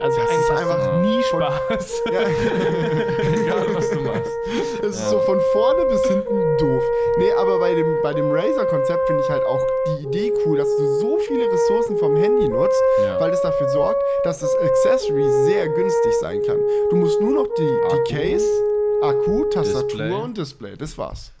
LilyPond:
\new Staff \with { instrumentName = "horn" } { \time 4/4 \tempo 4 = 96 ais'4 c''2 ais'4~ | ais'1 | c''2 ais'2~ | ais'4 c''2. |
gis'2 ais'4 gis'4 | c''4 cis''2 c''4 | gis'4 ais'4 gis'2 | ais'4 gis'2. | }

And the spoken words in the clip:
Also Das eigentlich ist einfach nie von- Spaß. Ja, Egal, was du machst. es ist Ja. so von vorne bis hinten doof. Nee, aber bei dem, bei dem Razer-Konzept finde ich halt auch die Idee cool, dass du so viele Ressourcen vom Handy nutzt, Ja. weil es dafür sorgt, dass das Accessory sehr günstig sein kann. Du musst nur noch die, die Akku, Case, Akku, Tastatur Display. und Display. Das war's.